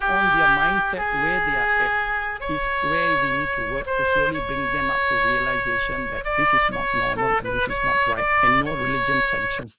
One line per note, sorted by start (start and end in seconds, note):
0.00 0.96 G4
0.96 2.40 G#4
2.40 3.84 C#5
3.86 4.33 C5
4.33 6.24 C#5
6.24 6.71 D5
6.71 7.16 C#5
7.16 7.40 A4
7.44 7.68 B4
7.68 8.16 C#5
8.16 8.64 D5
8.65 9.61 C#5